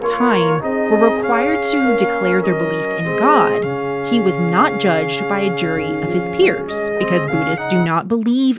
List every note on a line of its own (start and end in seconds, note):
0.00 0.61 A#3
0.00 0.60 F4
0.00 0.61 A#4
0.00 0.62 C#5
0.60 1.23 C4
0.60 1.20 D#4
0.60 1.82 G#4
0.60 1.23 D#5
1.21 3.03 C#4
1.21 1.83 C#4
1.21 2.43 F5
1.84 2.43 A#3
1.84 3.05 A#4
2.43 3.03 F#3
2.43 3.62 D#5
3.03 3.62 G#3
3.03 3.62 C4
3.03 7.87 G#4
3.62 5.74 C#3
3.62 6.95 C#4
3.62 6.65 F5
5.77 6.06 D#3
6.06 6.36 F3
6.39 6.68 F#3
6.67 7.28 G#3
6.67 7.28 D#5
6.99 7.29 C4
7.28 7.87 C#3
7.28 7.57 C#4
7.28 7.57 F5
7.57 7.87 D#4
7.57 7.87 F#5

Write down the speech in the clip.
time were required to declare their belief in God, he was not judged by a jury of his peers because Buddhists do not believe